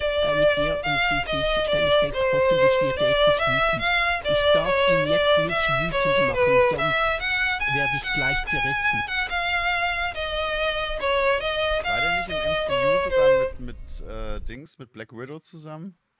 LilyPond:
\new Staff \with { instrumentName = "violin" } { \time 4/4 \tempo 4 = 142 d''2 f''4 dis''4 | d''4 c''2 d''4 | e''4 f''4 d''4 cis''4 | d''4 e''4 cis''4 b'4 |
e''4 fis''4 gis''4 fis''4 | gis''4. fis''8 f''2 | dis''2 cis''4 dis''4 | f''4 dis''4 cis''4 c''4 | }